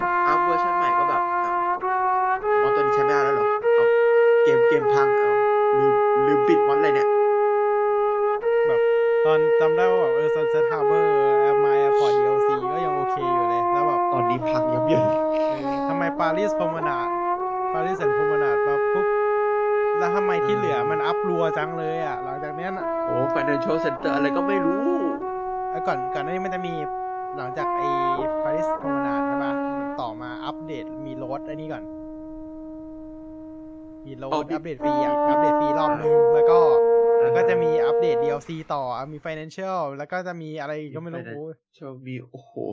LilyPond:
\new Staff \with { instrumentName = "trombone" } { \time 4/4 \tempo 4 = 50 f'4. fis'8 gis'4 ais'4 | gis'2. ais'4~ | ais'4 gis'4. fis'8 f'4 | dis'4 cis'8 dis'8 f'8 fis'8 gis'4~ |
gis'2 fis'4 e'4 | cis'4 fis'2 f'8 dis'8 | cis'4 dis'2.~ | dis'4 d'4 ais2 | }